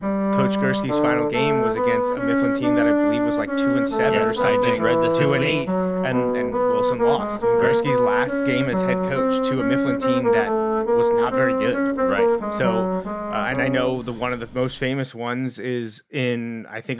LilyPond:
\new Staff \with { instrumentName = "bassoon" } { \time 4/4 \tempo 4 = 138 g2 d4 a4 | b4 cis'4 d'2 | cis'4 a4 b4 e4~ | e4 fis4 b,4 b4 |
ais8 gis8 ais4 b4 cis'4 | fis4 c'4 cis'4 c'8 ais8 | a4 ais4 c'4 cis'8 c'8 | ais8 gis8 fis4 gis4 cis4 | }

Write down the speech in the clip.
Coach Gursky's final game was against a Mifflin team that I believe was like two and seven or something. I just read this two this and week. eight, and and Wilson lost. Mean, Right. Last game as head coach to a Mifflin team that was not very good. right. So, uh, and I know the one of the most famous ones is in I think